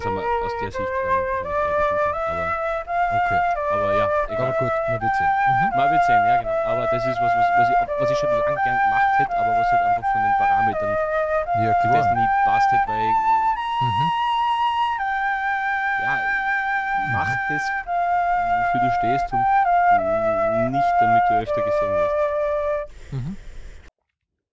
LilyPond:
\new Staff \with { instrumentName = "flute" } { \time 4/4 \tempo 4 = 84 ais'4 c''4 d''4 e''4 | f''4 d''4 e''4 g''4 | f''4 e''4 f''4 d''4 | g''4 f''4 g''4 dis''4 |
f''4 g''4 a''4 ais''4~ | ais''4 g''2.~ | g''4 f''2 g''8 f''8 | e''4 f''4 d''2 | }